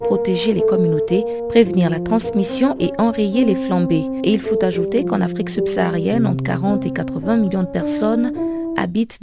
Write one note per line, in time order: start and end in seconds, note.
0.00 0.56 A#3
0.57 1.08 A3
1.08 1.64 A#3
1.65 2.20 F3
2.23 2.48 A#3
2.48 2.76 C4
2.79 3.31 C#4
3.31 4.42 C4
4.43 4.71 A3
4.73 4.98 G3
4.98 5.54 F3
5.55 6.10 G3
6.11 6.65 C3
6.65 7.20 C4
7.22 7.78 C#4
7.78 8.34 D4
8.35 8.86 E4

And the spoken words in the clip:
protéger les communautés, prévenir la transmission et enrayer les flambées. Et il faut ajouter qu'en Afrique subsaharienne, entre 40 et 80 millions de personnes habitent